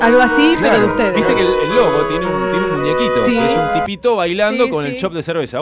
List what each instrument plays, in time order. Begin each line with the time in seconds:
0.00 bassoon B3, clarinet D#4, oboe F#4, flute B4
0.28 bassoon A#3
0.53 bassoon G#3
0.61 oboe G#4
0.85 oboe A#4
1.11 bassoon D#3, clarinet F#4, oboe B4
1.67 bassoon E3, clarinet G#4, flute C#5
2.20 bassoon F#3, clarinet F#4, oboe A#4
2.75 bassoon B3, oboe B4, flute D#5
3.34 bassoon A#3, clarinet G#4, flute F5
3.64 bassoon G#3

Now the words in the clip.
Algo así, pero de ustedes. Viste que el, el logo tiene un, tiene un muñequito, Sí. que es un tipito bailando Sí, con el chop de cerveza.